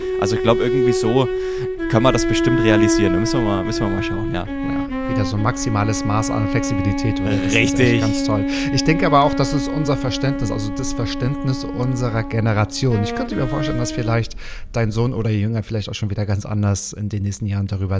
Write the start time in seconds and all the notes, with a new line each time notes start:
0.00 F#4
1.77 E4
4.45 C#4
4.88 C4
5.36 C#4
12.89 A#3
13.30 D#4